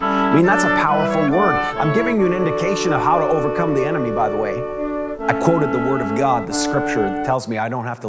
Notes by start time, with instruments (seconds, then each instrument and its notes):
0.00 bassoon G3, clarinet C#4, oboe E4, flute A4
0.42 bassoon F#3, clarinet D4, oboe A4, flute D5
0.85 bassoon E3, clarinet G3, oboe B4, flute E5
1.09 oboe C#5
1.27 bassoon D3, clarinet A3, oboe D5, flute F#5
1.52 clarinet A4
1.73 bassoon A2, oboe C#5, flute E5
1.94 clarinet E4
2.16 bassoon D3, clarinet F#4, oboe A4, flute D5
4.75 bassoon D4
5.17 bassoon A3, clarinet C#4, flute E5
6.47 bassoon D3, clarinet D4, flute F#5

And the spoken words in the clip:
I mean, that's a powerful word. I'm giving you an indication of how to overcome the enemy, by the way. I quoted the word of God, the scripture that tells me I don't have to